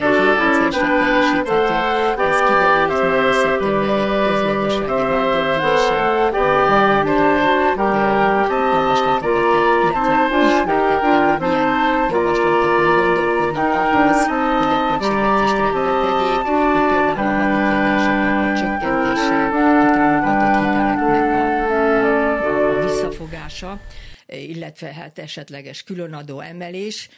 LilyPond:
<<
  \new Staff \with { instrumentName = "flute" } { \time 4/4 \tempo 4 = 83 d''4 g''4 fis''4 g''4 | e''4 d''4.~ d''16 e''4 fis''16~ | fis''8. g''4 a''4 g''4 a''16~ | a''8. ais''4 a''8 gis''8 g''4 a''16~ |
a''8. ais''2 g''4 a''16~ | a''8. ais''4 a''2 g''16~ | g''2. fis''4 | g''8 fis''16 g''16 fis''4 e''8 d''4. | }
  \new Staff \with { instrumentName = "oboe" } { \time 4/4 a'4 b'4 c''4 d''4 | c''4 b'4.~ b'16 c''4~ c''16~ | c''8. d''4 c''4 ais'4 dis''16~ | dis''8. d''4 c''4 ais'4 c''16~ |
c''8. d''2 ais'4 dis''16~ | dis''8. d''4 dis''4 d''4 b'16~ | b'2 ais'8 a'4. | b'4 a'2. | }
  \new Staff \with { instrumentName = "clarinet" } { \time 4/4 fis'8 e'8 d'4 a'4 g'4~ | g'2.~ g'8. a'16~ | a'8. g'4. fis'8 g'4~ g'16~ | g'8. f'4 dis'8 f'8 g'8 f'8 dis'16~ |
dis'8. f'2 dis'4~ dis'16~ | dis'8. g'2 fis'4 d'16~ | d'2 e'4 d'4~ | d'2 cis'4 fis'4 | }
  \new Staff \with { instrumentName = "bassoon" } { \time 4/4 d'8 cis'8 b4 a4 b4 | c'4 g4.~ g16 c'4 b16~ | b16 a8 b8 g8 d'4 g4 c'16~ | c'8. ais4 c'8 d'8 dis'8 d'8 c'16~ |
c'8. ais2 dis'8 d'8 c'16~ | c'8. g4 c'4 d'4 g16~ | g2 c'8 cis'8 d'4 | g4 a2 d4 | }
>>